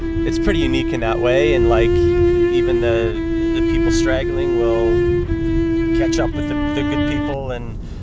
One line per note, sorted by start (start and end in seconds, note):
0.00 1.03 E4
1.03 3.14 F4
3.14 4.19 E4
4.20 5.25 F4
5.27 6.32 E4
6.32 7.34 D4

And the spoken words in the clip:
it's pretty unique in that way, and like even the the people straggling will catch up with the, the good people, and